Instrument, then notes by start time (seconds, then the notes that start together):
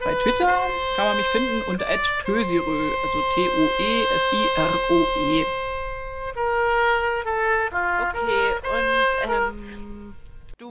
oboe
0.00 B4
0.47 C5
1.78 D5
2.24 C5
6.35 A#4
7.25 A4
7.71 F4
8.13 A#4
8.63 C5
9.27 A#4